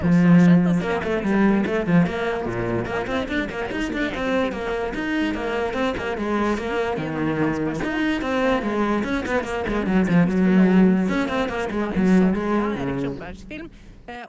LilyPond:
\new Staff \with { instrumentName = "cello" } { \time 4/4 \tempo 4 = 146 f2 ais8 a8 g4 | a8 f8 ais4 ais,4 ais8 c'8 | d'8 ais8 dis'8 d'8 c'4 ais4 | dis'4 ais4 c'8 ais8 gis4 |
ais4 dis2 dis'4 | c'4 gis4 cis'8 b8 ais8 gis8 | fis8 f8 fis2 cis'8 c'8 | ais8 gis8 fis4 gis4 cis4 | }